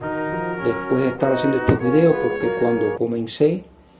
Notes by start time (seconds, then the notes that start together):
0.00 D#3 D#4 F#4 A#4
0.31 F3
0.58 F#3 C#4
1.18 B3 D#4 F#4
1.78 A#3 C#4 F4 C#5
2.10 G#3 B3
2.39 F#3 A#3 F#4
2.73 G#4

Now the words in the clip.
después de estar haciendo estos videos porque cuando comencé,